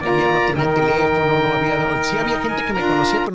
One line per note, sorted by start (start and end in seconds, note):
0.00 0.55 A#3
0.00 0.52 F4
0.00 0.55 D5
0.00 0.55 A#5
0.52 2.20 D#3
0.52 2.71 D#4
0.52 3.27 A#4
0.52 2.46 G5
2.20 2.74 D#4
2.48 2.73 G#5
2.73 3.27 D4
2.73 3.27 F4
2.73 3.27 A#5